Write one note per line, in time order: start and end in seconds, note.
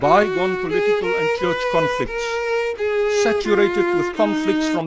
0.02 0.69 F#4
0.69 1.02 G#4
1.02 1.36 A#4
1.36 2.05 B4
2.06 2.75 A#4
2.77 3.44 G#4
3.44 4.13 F4
4.15 4.81 D#4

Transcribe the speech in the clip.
bygone political and church conflicts, saturated with conflicts from